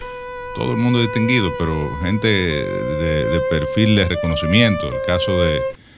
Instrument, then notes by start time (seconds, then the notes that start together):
violin
0.00 B4
2.48 C5
4.12 D5
4.91 C5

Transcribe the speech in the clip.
todo el mundo distinguido, pero gente de, perfil de reconocimiento. El caso de,